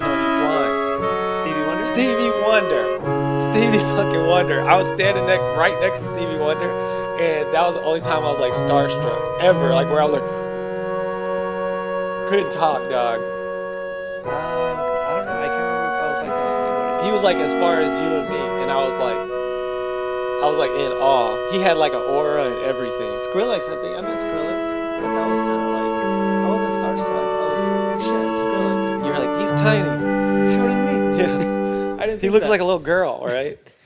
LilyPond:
<<
  \new Staff \with { instrumentName = "clarinet" } { \time 4/4 \tempo 4 = 60 e''4 dis''2 cis''4~ | cis''4 dis''4 cis''2 | dis''2 cis''2~ | cis''2~ cis''16 dis''8 e''8 fis''8.~ |
fis''16 e''2. dis''8.~ | dis''1 | e''4 cis''2 d''4 | cis''4 d''4 b'2 | }
  \new Staff \with { instrumentName = "saxophone" } { \time 4/4 dis''8 cis''4. c''4 gis'4~ | gis'8 ais'8 b'4 ais'2 | b'2 ais'2~ | ais'2~ ais'16 b'4 cis''8.~ |
cis''16 b'4 fis'4 ais'4 b'8.~ | b'1~ | b'4 a'2.~ | a'2 g'2 | }
  \new Staff \with { instrumentName = "clarinet" } { \time 4/4 e'8 gis'8 a'8 dis'8 gis'8 fis'8 e'4~ | e'4 fis'2.~ | fis'1~ | fis'1~ |
fis'16 b4 cis'4 fis'4.~ fis'16~ | fis'1 | e'2. fis'4 | e'4 d'2. | }
  \new Staff \with { instrumentName = "double bass" } { \time 4/4 cis'4 fis4 gis4 cis4~ | cis4 b,4 fis2 | b,8 cis8 dis8 e8 fis2~ | fis2~ fis16 b4 ais8.~ |
ais16 gis4 ais4 fis4 b8.~ | b1 | gis4 a4 g4 fis8 g8 | a8 g8 fis8 d8 g2 | }
>>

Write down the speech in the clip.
No, he's blind. Stevie Wonder. Stevie Wonder. Stevie fucking Wonder. I was standing ne- right next to Stevie Wonder, and that was the only time I was like starstruck ever. Like where I was like, couldn't talk, dog. Uh, I don't know. I can't remember if I was like that with anybody. He was like as far as you and me, and I was like, I was like in awe. He had like an aura and everything. Skrillex, I think I met Skrillex, but that was kind of like I wasn't starstruck. I was like, oh shit, it's Skrillex, You're like, he's tiny. shorter than me. Yeah. I didn't. He looks that. like a little girl, right?